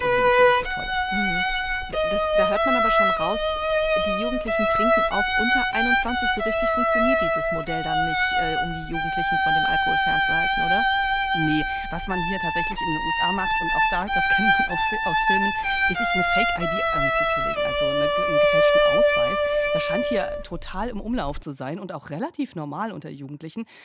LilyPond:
\new Staff \with { instrumentName = "violin" } { \time 4/4 \tempo 4 = 94 b'4 fis''2 dis''4 | e''4 dis''2 e''4 | fis''4 g''8 fis''8 e''2 | fis''2 g''2~ |
g''2. a''4 | ais''4 a''4 g''4 a''4~ | a''8 g''8 f''4 e''4. d''8~ | d''1 | }